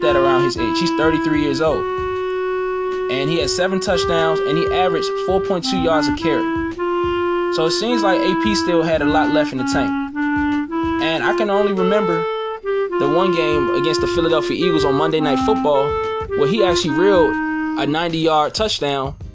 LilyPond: \new Staff \with { instrumentName = "clarinet" } { \time 4/4 \tempo 4 = 107 f'4 e'2 fis'4~ | fis'2. g'4~ | g'2 c'8 d'8 e'4 | f'2 e'2 |
d'4 cis'4 d'4 e'4 | f'8 g'8 a'4. g'8 f'4~ | f'2 g'4 c'4 | a'4 g'8 f'8 dis'2 | }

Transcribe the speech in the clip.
that around his age. He's 33 years old. And he had seven touchdowns and he averaged 4.2 yards a carry. So it seems like AP still had a lot left in the tank. And I can only remember the one game against the Philadelphia Eagles on Monday Night Football where he actually reeled a 90 yard touchdown